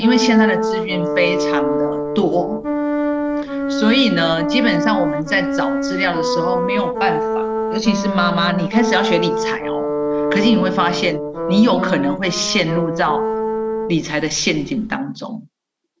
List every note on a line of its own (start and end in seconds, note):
0.00 0.86 A3
0.86 2.60 D3
2.62 3.45 D4
3.45 4.32 C#4
4.36 5.23 D4
5.24 6.11 C#4
6.11 6.93 B3
6.93 7.80 A3
7.83 8.70 G3
8.70 9.57 A3
9.58 11.32 D3
11.33 11.75 E3
11.75 12.19 F#3
12.22 12.63 G#3
12.63 13.05 E3
13.05 13.92 A3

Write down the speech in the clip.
因为现在的资讯非常的多，所以呢，基本上我们在找资料的时候没有办法，尤其是妈妈，你开始要学理财哦，可是你会发现，你有可能会陷入到理财的陷阱当中。